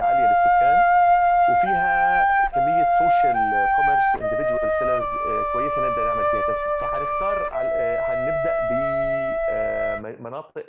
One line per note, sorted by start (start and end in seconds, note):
0.00 1.65 F5
1.65 2.48 G5
2.52 3.33 F5
3.33 4.17 G5
4.20 5.00 D#5
5.00 7.50 D5
7.51 10.01 E5